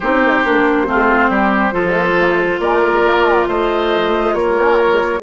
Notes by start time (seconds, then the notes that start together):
0.00 C4 D#4 G4 C5
0.44 A#3 D4
0.86 A3 C4 F4
1.29 G3 G4
1.71 F3 F4 A4
2.59 A#3 A#4 D5
3.47 A3 C5 D#5
4.33 A#3 A#4 C#5